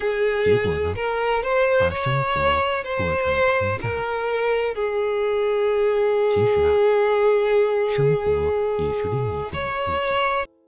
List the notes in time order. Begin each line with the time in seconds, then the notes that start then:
0.00 G#4
0.95 A#4
1.43 C5
1.90 C#5
2.84 C5
3.81 A#4
4.74 G#4
9.53 C#5